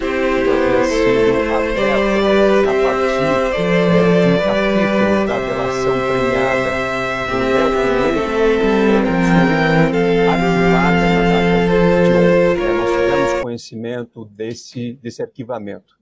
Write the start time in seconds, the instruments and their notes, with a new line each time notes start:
0.00 cello C4, viola E4, violin G4 C5
0.45 cello B3
0.89 cello A3, violin A4
1.33 violin C5
1.75 cello G3, viola G4, violin D5
2.23 violin B4
2.64 cello C4, violin C5 E5
3.51 cello F3, viola A4, violin D5
4.37 cello G3, viola G4, violin B4
5.26 cello C3, violin C5 E5
7.27 cello C4, viola C4, violin G4
7.74 cello B3
8.14 cello A3, violin A4
8.62 cello G3
9.04 cello F3, violin A#4 G5
9.48 cello E3
9.90 cello F3, violin A4 F5
10.39 violin G4
10.82 violin A4
11.69 viola F4, violin C5
12.54 cello A#3, violin A#4 C#5